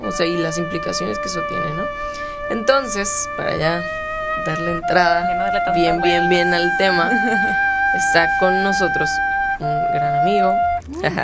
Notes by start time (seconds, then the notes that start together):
0.02 D5
3.60 D#5
4.81 F5
5.97 G5
9.61 F5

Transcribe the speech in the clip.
O sea, y las implicaciones que eso tiene, ¿no? Entonces, para ya darle entrada no darle bien, bien, bien al tema, está con nosotros un gran amigo